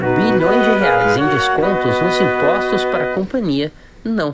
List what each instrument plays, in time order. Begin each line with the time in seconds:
0.00 cello B2, saxophone D#4, trumpet F#4, clarinet B4
0.39 cello B3, saxophone F#4, trumpet B4, clarinet D#5
0.78 cello A#3, saxophone G#4, clarinet F5
1.02 cello G#3
1.17 cello A#3, saxophone F#4, trumpet C#5, clarinet F#5
1.60 cello B3, trumpet B4, clarinet D#5